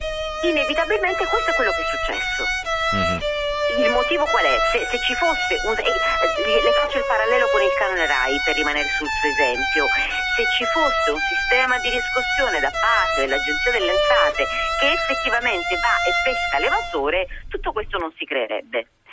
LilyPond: \new Staff \with { instrumentName = "violin" } { \time 4/4 \tempo 4 = 113 dis''2 e''2 | fis''4 e''4 d''2 | e''4 fis''2 e''4 | d''4 cis''2 fis''4~ |
fis''8 g''8 a''4 g''4 fis''4 | e''4 g''4 fis''2 | e''4 fis''4 d''4 e''4~ | e''4 f''2. | }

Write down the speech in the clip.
inevitabilmente questo è quello che è successo. Mm-hmm. Il motivo qual è? Se, se ci fosse, un, eh, le faccio il parallelo con il canone RAI per rimanere sul suo esempio, se ci fosse un sistema di riscossione da parte dell'Agenzia delle Entrate che effettivamente va e pesca l'evasore, tutto questo non si creerebbe.